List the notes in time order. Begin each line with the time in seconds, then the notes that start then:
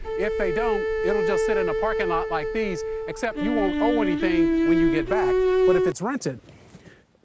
0.04 A4
3.35 D4
4.20 E4
5.07 F#4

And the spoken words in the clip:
If they don't, it'll just sit in a parking lot like these, except you won't owe anything when you get back. But if it's rented,